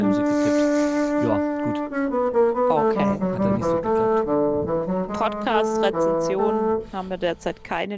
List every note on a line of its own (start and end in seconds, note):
0.00 1.90 D4
1.90 2.10 C#4
2.10 2.31 B3
2.32 2.53 A#3
2.53 2.74 B3
2.74 2.94 A3
2.94 3.15 G3
3.19 3.37 F#3
3.37 3.58 G3
3.60 3.81 E3
3.82 4.24 A3
4.24 4.65 D3
4.65 4.86 E3
4.86 5.06 F#3
5.06 5.48 G#3
5.48 5.90 A3
5.92 6.34 E3
6.37 6.79 A3